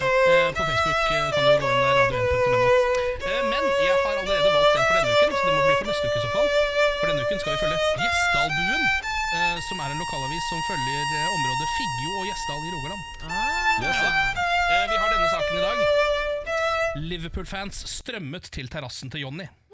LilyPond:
\new Staff \with { instrumentName = "violin" } { \time 4/4 \tempo 4 = 113 c''4 e''4. d''8 cis''4 | b'2 cis''2 | d''4 e''8 d''8 cis''4 d''4~ | d''2 dis''4 f''4 |
g''4 a''4 ais''2~ | ais''1~ | ais''4 a''4 g''4 f''4 | e''4 d''2 e''4 | }